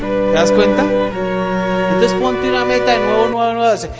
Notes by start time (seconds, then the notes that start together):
0.00 G3 D4 B4
1.10 F#3 F#4 A#4 C#5
2.20 B3 B4 D5